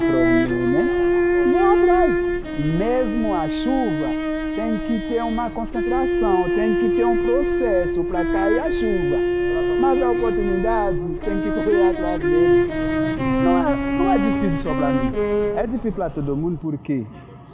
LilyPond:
\new Staff \with { instrumentName = "viola" } { \time 4/4 \tempo 4 = 123 e'4 f'2.~ | f'4 dis'2.~ | dis'2.~ dis'8. f'16~ | f'1~ |
f'8. e'4 f'2~ f'16~ | f'2. dis'4 | f'8 dis'8 f'4 dis'4 c'4 | cis'2 c'4 gis4 | }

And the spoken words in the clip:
prova no Enem, vou atrás. Mesmo a chuva, tem que ter uma concentração, tem que ter um processo para cair a chuva. Mas a oportunidade tem que correr atrás mesmo. Não é, não é difícil só para mim, é difícil para todo mundo porque